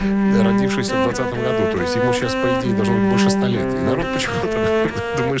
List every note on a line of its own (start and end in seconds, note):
0.00 0.88 G3
0.88 1.10 C4
1.12 1.34 B3
1.35 1.77 A3
1.77 2.21 B3
2.22 2.63 C4
2.63 3.52 G3
3.55 3.99 C3
4.02 4.24 C4
4.24 4.44 A#3
4.44 4.88 A3
4.89 5.32 A#3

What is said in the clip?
родившийся в 20 году. То есть ему сейчас, по идее, должно быть больше 100 лет. И народ почему-то думает,